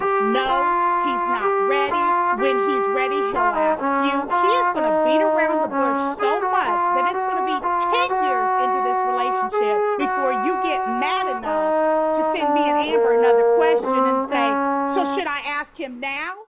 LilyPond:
\new Staff \with { instrumentName = "trombone" } { \time 4/4 \tempo 4 = 126 g'4 f'2 g'4 | f'4 g'2 f'8 dis'8 | cis'4 f'4 dis'2 | cis'4 gis'8 fis'8 f'4 fis'4 |
f'4 fis'2. | gis'4 fis'2. | dis'2 d'4 ais4~ | ais4 c'4 cis'2 | }